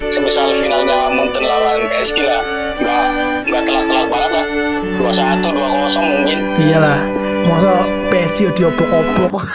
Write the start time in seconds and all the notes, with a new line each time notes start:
0.00 D4 F#4 A4 D5
0.34 C#4
0.68 B3 B4
1.03 D5
1.36 A3 A4 E5
1.73 C#5
2.06 D4 D5 F#5
2.44 C#4
2.75 B3 D4 G5
3.42 C#4 E4 A4 A5
4.12 D4 F#5
4.82 F#3 A5
5.49 G3 B4 G5
7.23 D5
8.59 G#3 B3 E5